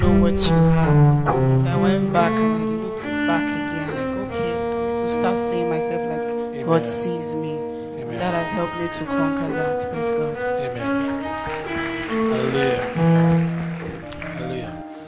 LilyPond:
\new Staff \with { instrumentName = "double bass" } { \time 4/4 \tempo 4 = 139 g4 e4 d4 c4 | g4 a2 d'4~ | d'4 c'4 ais2~ | ais1~ |
ais2. dis'4~ | dis'4 cis'4 b4 ais4 | b4 cis'4 dis'4 e'4 | a4 b4 e2 | }